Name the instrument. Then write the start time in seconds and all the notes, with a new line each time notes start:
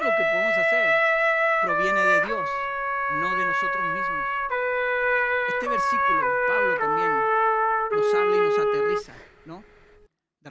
trumpet
0.00 E5
1.68 D5
2.27 C#5
4.50 B4
5.65 C#5
6.21 B4
6.79 A4
7.90 G#4